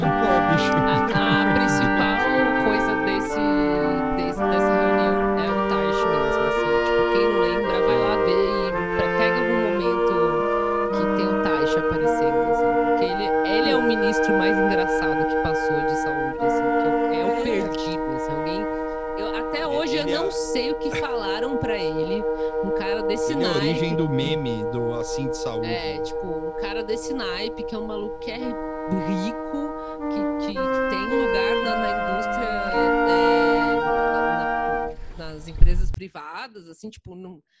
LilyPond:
<<
  \new Staff \with { instrumentName = "flute" } { \time 4/4 \tempo 4 = 55 g'8 a'8 ais'4 a'2 | g'4 d''2 c''4~ | c''4 d''4 dis''4 f''4 | g''2. f''4 |
g''1~ | g''1~ | g''1~ | g''4 f''2 g''4 | }
  \new Staff \with { instrumentName = "oboe" } { \time 4/4 d'4 g'2 fis'4 | d'4 ais'2. | a'4 ais'2.~ | ais'1~ |
ais'1~ | ais'1~ | ais'1 | c''2 ais'2 | }
  \new Staff \with { instrumentName = "clarinet" } { \time 4/4 ais8 c'8 d'4 dis'4 d'8 c'8 | ais4 g'4 f'4 g'4 | f'2 dis'4. d'8 | dis'2. d'4 |
dis'1~ | dis'1~ | dis'1~ | dis'2 d'4 ais4 | }
  \new Staff \with { instrumentName = "bassoon" } { \time 4/4 g,4 g4 c4 d4 | g4. a8 ais4 dis4 | f4 ais8 gis8 g8 dis8 ais4 | dis2. ais4 |
dis'2 dis2~ | dis1~ | dis2 dis'4. d'8 | c'8 ais8 gis4 ais4 dis4 | }
>>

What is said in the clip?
Pô, bicho. A, a principal coisa desse, desse, dessa reunião é o Taish mesmo, assim. Tipo, quem não lembra, vai hum. lá ver e pega algum momento que tem o Taish aparecendo, assim. Porque ele, ele é o ministro mais engraçado que passou de saúde, assim. Que é o, é o é. perdido, assim. Alguém... Eu, até hoje ele eu não é... sei o que falaram para ele. Um cara desse ele naipe. É a origem do meme do assim de saúde. É, tipo, um cara desse naipe que é um maluco que é rico, que, que tem lugar na, na indústria, é, na, na, nas empresas privadas, assim, tipo, não,